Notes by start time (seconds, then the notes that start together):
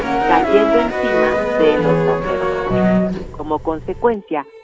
0.00 A#3 C#4 A#4 F#5
0.20 C4 D#4
0.42 C#4 E4 G#4 E5
0.69 A#4
0.88 B3 F#4 B4 D#5
1.10 A3
1.32 G#3 B3
1.56 F#3 A4
1.79 E3 G#4 C#5
2.21 F#3 A#3 F#4
2.68 B2 F#3 D#5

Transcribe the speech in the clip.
cayendo encima de los sacerdotes. Como consecuencia,